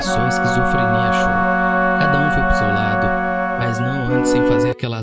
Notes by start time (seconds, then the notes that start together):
0.00 F#3 A#3 F#4 C#5
4.05 B2 D4 B4